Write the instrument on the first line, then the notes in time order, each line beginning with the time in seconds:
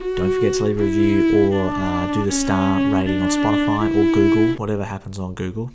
viola
0.00 F#4
0.79 E4
1.51 D4
2.29 C#4
3.06 D4
3.79 E4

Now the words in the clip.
Don't forget to leave a review or uh, do the star rating on Spotify or Google, whatever happens on Google.